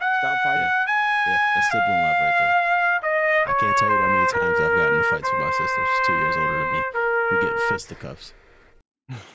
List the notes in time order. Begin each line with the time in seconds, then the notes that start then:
0.00 F#5
0.87 G#5
1.70 F5
3.02 D#5
3.46 C#5
3.88 C5
4.33 A#4
5.23 C5
6.94 A#4